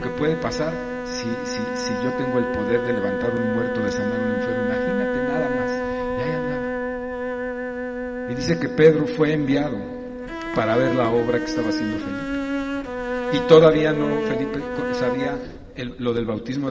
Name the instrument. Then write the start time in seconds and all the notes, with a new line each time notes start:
cello
0.00 B3
10.27 E4
11.16 D#4
12.00 C#4
12.85 B3
13.73 A3
14.58 B3